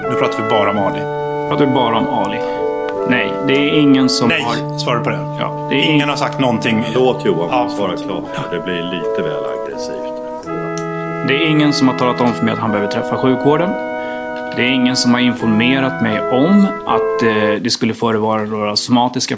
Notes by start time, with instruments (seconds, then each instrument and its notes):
0.00 tuba A3, trombone C#4, horn A4, trumpet E5
0.74 tuba D3, trombone D4, trumpet F#5
1.48 tuba D4
1.84 tuba C#4
2.18 tuba B3, horn B4
2.56 tuba A3
2.94 tuba G3, trumpet E5
3.66 tuba A3, trombone C#4, horn A4
4.39 tuba D3, trombone D4, trumpet F#5
7.49 tuba D4
8.23 tuba C#4, trombone E4
8.98 tuba A3, horn C#5
9.70 tuba B3, trombone D#4, horn B4
10.43 tuba E3, trombone G#4, trumpet E5
12.64 tuba B3, trombone D#4, trumpet F#5
15.39 tuba E3, trombone E4, trumpet G#5
15.77 trumpet F#5
16.11 tuba G#3, trumpet E5
16.87 tuba A3, horn A4, trumpet C5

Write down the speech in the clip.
Nu pratar vi bara om Ali. Pratar vi bara om Ali? Nej, det är ingen som Nej, har... svarar du på det? Ja, det är Ingen har sagt någonting. Låt Johan Ja, svara klart. Det blir lite väl aggressivt. Det är ingen som har talat om för mig att han behöver träffa sjukvården. Det är ingen som har informerat mig om att eh, det skulle förevara några somatiska